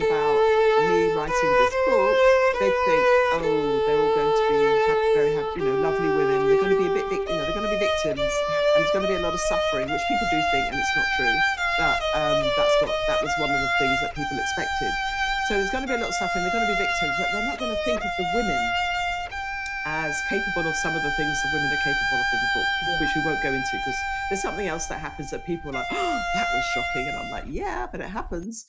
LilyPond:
\new Staff \with { instrumentName = "violin" } { \time 4/4 \tempo 4 = 70 a'4. b'8 c''4 b'4 | a'2~ a'8 g'4.~ | g'8 dis''4 d''4 dis''4 f''8~ | f''8 g''4 f''8 dis''8 d''8 dis''8 f''8~ |
f''8 g''2 f''4.~ | f''8 dis''8 f''4. g''4.~ | g''1~ | g''2 f''2 | }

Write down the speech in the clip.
about me writing this book, they'd think, oh, they're all going to be ha- very, ha- you know, lovely women. They're going to be a bit, vic- you know, they're going to be victims, and there's going to be a lot of suffering, which people do think, and it's not true. But um, that's what that was one of the things that people expected. So there's going to be a lot of suffering. They're going to be victims, but they're not going to think of the women as capable of some of the things that women are capable of in the book, yeah. which we won't go into because there's something else that happens that people are like, oh, that was shocking. And I'm like, yeah, but it happens.